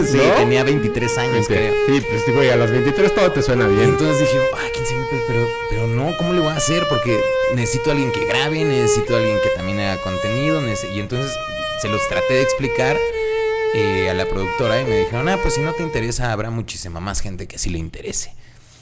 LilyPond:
\new Staff \with { instrumentName = "violin" } { \time 4/4 \tempo 4 = 119 gis'2 ais'4 gis'4 | ais'4 gis'2 g'4 | c''4 ais'2. | dis''4 d''4 c''4 ais'4~ |
ais'4 gis'4 c''4 cis''4~ | cis''2 dis''4. cis''8 | c''4 ais'4 a'2~ | a'8 ais'8 c''8 a'8 ais'2 | }